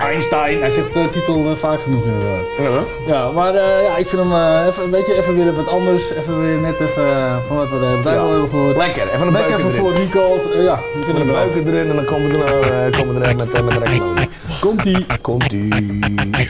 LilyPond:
\new Staff \with { instrumentName = "violin" } { \time 4/4 \tempo 4 = 134 ais'4 gis'4 ais'8 c''8 ais'4~ | ais'1 | c''4 cis''2 c''4 | ais'2 c''2~ |
c''4 cis''4 gis'4 c''4 | cis''2 c''8 ais'8 gis'4 | ais'2 gis'2~ | gis'2 fis'4 f'4 | }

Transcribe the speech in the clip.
Einstein. Hij zegt de titel eh, vaak genoeg inderdaad. Ja. Ja, maar eh, ja, ik vind hem eh, even, weet je, even weer wat anders. Even weer net even eh, van wat we de tijd Ja. al hebben gehoord. Lekker, even een Lekker buiken even erin. voor recalls. Eh, ja, ik vind een wel. buiken erin en dan komen we daarna eh, komen we eruit met, uh, met rekkelonie. Komt-ie. Komt-ie.